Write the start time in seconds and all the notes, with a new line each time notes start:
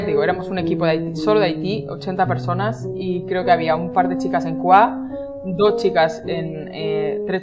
0.00 G#3
0.29 F#3
0.58 E3
1.13 D#3
1.69 C#3
2.24 B2
2.81 F#3
3.40 B3
3.96 C4
5.09 C#4
5.66 A#3
6.24 F#3
6.78 G#3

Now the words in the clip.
digo, éramos un equipo de solo de Haití, 80 personas, y creo que había un par de chicas en QA, dos chicas en, eh, tres